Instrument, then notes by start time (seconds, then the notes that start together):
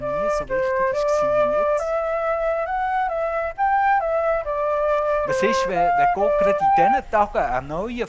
flute
0.00 D5
0.49 C5
0.92 D5
1.79 E5
2.65 F#5
3.08 E5
3.57 G5
4.00 E5
4.44 D5
5.27 C5
5.73 F5
6.18 D5
6.59 G5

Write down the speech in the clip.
nie so wichtig war wie jetzt? Was ist, wenn Gott gerade in diesen Tagen einen neuen,